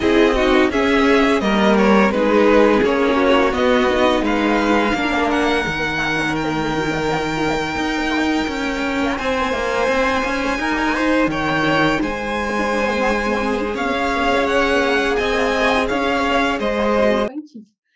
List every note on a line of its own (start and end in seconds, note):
0.00 0.70 C4
0.00 0.34 E4
0.00 0.35 G#4
0.00 0.70 D#5
0.35 0.71 D#4
0.35 0.70 F#4
0.70 1.40 C#4
0.70 1.41 C#4
0.70 1.41 G#4
0.70 1.40 E5
1.40 2.10 G3
1.40 2.11 A#3
1.40 2.14 A#4
1.40 1.75 D#5
1.77 2.11 C#5
2.10 2.80 G#3
2.10 2.84 D#4
2.10 3.15 G#4
2.10 2.81 B4
2.82 3.53 A#3
2.82 3.52 C#4
2.82 3.53 C#5
3.15 4.21 F#4
3.52 3.87 B3
3.52 4.22 B3
3.52 4.24 D#5
3.88 4.94 D#4
4.22 4.92 G#3
4.22 4.94 B4
4.22 5.30 F5
4.94 5.65 A#3
4.94 5.64 D4
4.94 9.17 A#4
5.30 6.35 F#5
5.64 7.75 D#3
5.64 13.40 D#4
6.35 9.17 G5
7.75 8.46 D#4
8.47 9.18 C#4
9.17 9.53 C4
9.17 10.58 C5
9.17 11.30 G#5
9.53 9.87 A#3
9.87 10.22 C4
10.24 10.58 C#4
10.58 11.27 D#4
10.58 10.94 A#4
10.94 11.30 C5
11.27 11.97 D#3
11.27 12.01 C#5
11.27 12.01 G5
12.01 13.74 G#3
12.01 13.75 C5
12.01 13.76 G#5
13.44 16.95 G#4
13.74 15.16 C#4
13.74 15.16 C#5
13.74 14.46 F5
14.46 15.15 F#5
15.15 15.89 C4
15.15 15.88 D#5
15.15 15.86 G#5
15.87 16.59 C#4
15.87 16.59 C#5
15.87 16.58 F5
16.59 17.28 G#3
16.59 17.28 C5
16.59 17.28 D#5
16.95 17.28 F#4